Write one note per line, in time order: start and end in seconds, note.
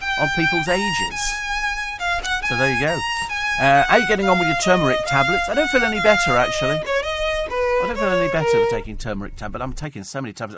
0.00 0.66 G5
0.66 1.10 A#5
1.10 1.99 G#5
1.99 2.21 F5
2.23 2.42 F#5
2.42 2.86 G#5
2.87 3.29 A#5
3.29 3.73 G#5
3.74 4.18 F#5
4.22 4.62 F5
4.62 5.05 D#5
5.05 5.49 F5
5.53 5.95 F#5
5.95 6.38 F5
6.38 6.82 D#5
6.86 7.02 C#5
7.02 7.47 D#5
7.49 7.94 B4
7.95 8.38 C#5
8.38 8.83 A#4